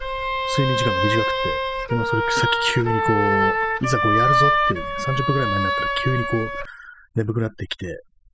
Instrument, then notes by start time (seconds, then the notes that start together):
oboe
0.00 C5
1.88 A#4
2.84 A4
3.82 D5
4.74 C#5